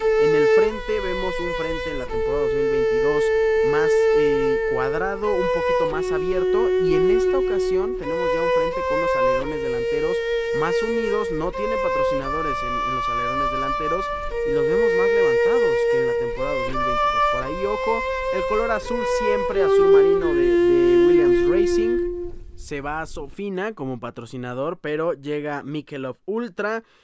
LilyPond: \new Staff \with { instrumentName = "viola" } { \time 4/4 \tempo 4 = 86 a'4 b'2 a'4~ | a'2.~ a'8 b'8~ | b'8 fis'2. b'8~ | b'8 c''4 ais'2~ ais'8~ |
ais'8 c''4 d''2~ d''8~ | d''8 ais'2. c''8 | d''4 c''2 b'4 | g'4 f'2. | }